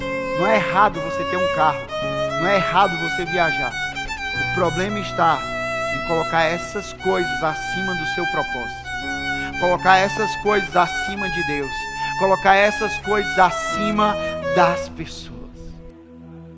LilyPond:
\new Staff \with { instrumentName = "violin" } { \time 4/4 \tempo 4 = 129 c''2 cis''2 | dis''4 e''4 fis''4 g''4 | fis''8 g''16 a''16 g''4 fis''8 e''4.~ | e''2. fis''4 |
g''2. fis''4~ | fis''8 g''8 a''4. g''8 fis''4 | gis''4 a''2 gis''4 | fis''4 e''4 dis''4 cis''4 | }